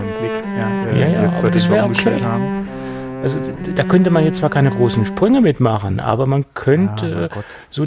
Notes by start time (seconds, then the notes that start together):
0.00 A3
0.43 G3
0.91 F3
1.77 G3
2.66 C3
3.59 F#3
4.44 G3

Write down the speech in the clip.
im Blick. Ja, äh, ja, ja jetzt, aber das wäre okay. Haben. Also da könnte man jetzt zwar keine großen Sprünge mitmachen, aber man könnte ja, so